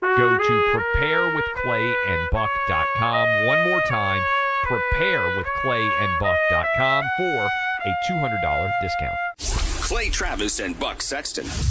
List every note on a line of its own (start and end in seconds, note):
0.02 0.38 F#4
0.38 0.77 G#4
0.77 1.55 A#4
1.55 2.33 B4
2.34 3.12 C#5
3.12 3.90 D#5
3.90 4.65 C#5
4.65 5.43 B4
5.44 6.22 C#5
6.23 6.62 D#5
6.62 7.01 E5
7.01 7.79 F#5
7.80 9.34 F5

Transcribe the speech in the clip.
go to preparewithclayandbuck.com. One more time, preparewithclayandbuck.com for a $200 discount. Clay Travis and Buck Sexton.